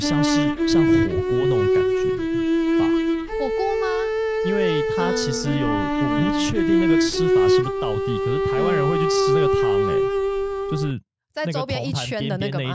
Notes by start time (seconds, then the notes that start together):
0.01 D4
0.58 E4
1.09 F#4
2.18 E4
3.28 A4
5.43 D4
6.55 E4
7.13 F#4
7.63 G4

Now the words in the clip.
像是像火锅那种感觉吧。火锅吗？因为它其实有，我不嗯。确定那个吃法是不是道地，可是台湾人嗯。会去吃那个汤，哎，就是在那个周边一圈的那一那个吗？